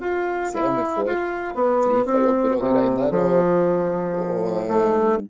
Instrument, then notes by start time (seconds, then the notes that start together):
bassoon
0.00 F4
0.54 E4
1.05 F4
1.54 B3
2.05 C4
2.59 C3
3.10 F3
4.68 A3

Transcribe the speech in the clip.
se om vi får fri fra jobber og det greiene der, og, og eh,